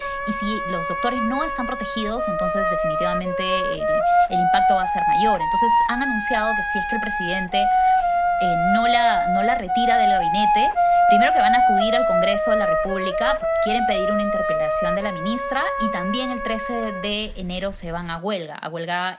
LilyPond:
\new Staff \with { instrumentName = "flute" } { \time 4/4 \tempo 4 = 112 cis''1 | dis''2 cis''4 dis''8 f''8 | fis''4 gis''4 ais''4 gis''4~ | gis''2 fis''4 f''4~ |
f''2 fis''4 gis''4 | f''4 fis''4 e''4 dis''4 | cis''8 dis''8 e''8 fis''8 dis''2 | cis''1 | }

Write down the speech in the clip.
y si los doctores no están protegidos, entonces definitivamente el, impacto va a ser mayor. Entonces han anunciado que si es que el presidente... Eh, no, la, no la retira del gabinete. Primero que van a acudir al Congreso de la República porque quieren pedir una interpelación de la ministra y también el 13 de enero se van a huelga, a huelga